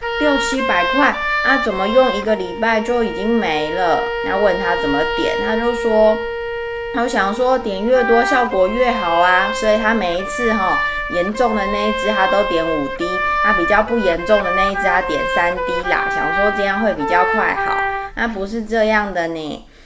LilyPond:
\new Staff \with { instrumentName = "oboe" } { \time 4/4 \tempo 4 = 106 ais'4 c''4 d''4 c''4 | ais'1~ | ais'1~ | ais'2 g'4 c''4~ |
c''2 d''2 | c''2. d''4~ | d''8 b'8 c''8 d''8 g'8 c''4 b'8 | g'2 a'4 g'4 | }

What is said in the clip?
六七百块啊，怎么用一个礼拜就已经没了？然后问她怎么点，她就说。他想说点越多效果越好啊，所以他每一次哈严重的那一支他都点五滴，他比较不严重的那一支他点三滴啦，想说这样会比较快好。那不是这样的呢，